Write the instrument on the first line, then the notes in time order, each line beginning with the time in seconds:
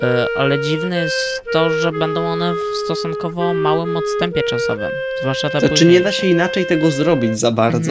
clarinet
0.00 A#4
0.92 C5
1.45 A#4
1.91 G#4
3.37 G4
3.81 G#4
4.31 A#4
4.76 C5